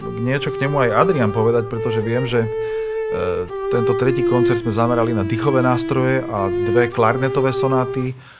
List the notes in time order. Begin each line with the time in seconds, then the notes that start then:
0.00 G4
1.74 A4
2.02 A#4
2.32 A4
3.49 G4
4.04 F4
4.62 E4
6.36 F4
6.90 G4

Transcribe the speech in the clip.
niečo k nemu aj Adrian povedať, pretože viem, že e, tento tretí koncert sme zamerali na dýchové nástroje a dve klarnetové sonáty